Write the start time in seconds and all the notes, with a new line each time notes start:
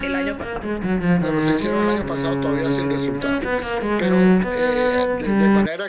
0.00 C#4
0.41 A#3
0.62 G#3
0.83 F#3
1.01 F3
1.20 D#3
1.61 G#3
2.02 C#3
3.21 C#4
3.43 B3
3.62 A#3
3.81 G#3
4.01 F#3
4.42 B3
5.26 G3